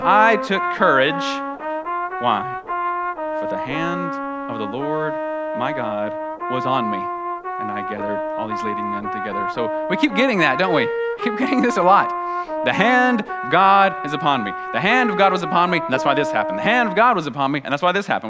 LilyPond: \new Staff \with { instrumentName = "trombone" } { \time 4/4 \tempo 4 = 113 c'4 f'8 dis'8 cis'4 dis'8 f'8 | fis'4 f'4 dis'4 cis'4~ | cis'4 dis'2. | f'2 fis'4 dis'4 |
f'4 fis'8 f'8 dis'4 cis'8 f'8 | ais'4 gis'8 fis'8 f'4. dis'8 | cis'4 fis'2. | gis'4 fis'8 e'8 dis'2 | }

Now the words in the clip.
I took courage. Why? For the hand of the Lord my God was on me, and I gathered all these leading men together. So we keep getting that, don't we? Keep getting this a lot. The hand of God is upon me. The hand of God was upon me, and that's why this happened. The hand of God was upon me, and that's why this happened.